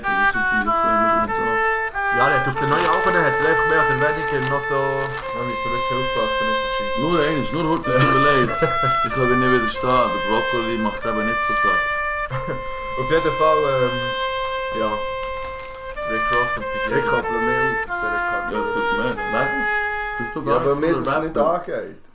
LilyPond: \new Staff \with { instrumentName = "oboe" } { \time 4/4 \tempo 4 = 94 g'8 fis'8 e'4 a'4 g'4 | a'1~ | a'16 c''2.~ c''8.~ | c''16 d''4 e''4 d''4 c''8.~ |
c''4~ c''16 d''2 c''8.~ | c''1~ | c''4 d''4 c''8 ais'8 a'4 | f'4 ais'4 gis'2 | }